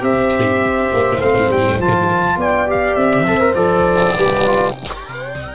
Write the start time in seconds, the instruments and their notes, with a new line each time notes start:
0.00 tuba C4, trombone G4, horn C5, trumpet E5
0.92 tuba A#3
1.20 tuba A3, trombone C4, trumpet F5
1.49 tuba G3, trumpet G5
1.78 tuba F3, trombone F4, trumpet A5
2.36 tuba B3, horn D5, trumpet G5
2.66 trombone G4, trumpet F5
2.94 tuba C4, trumpet E5
3.27 trombone A4, horn C5
3.40 trombone A#4
3.54 tuba F3, trombone A4, trumpet D5
4.16 tuba G3, trombone G4, horn B4
4.45 trombone F4